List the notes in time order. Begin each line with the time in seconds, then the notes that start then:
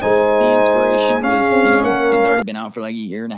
0.00 G#3 D#4 C5 G#5
1.20 C#4 G#4 F5
1.50 C4
1.83 A#3 A#4 F#5
2.13 F5